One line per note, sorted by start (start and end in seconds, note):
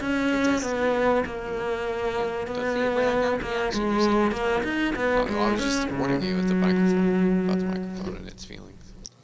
0.00 0.62 C#4
0.62 1.24 B3
1.25 2.47 A#3
2.47 3.40 B3
3.41 3.72 A#3
3.73 4.31 G#3
4.31 4.62 A#3
4.63 4.94 D#4
4.95 5.26 B3
5.28 5.58 G#3
5.58 5.89 C#4
5.90 6.20 C#3
6.20 8.06 F#3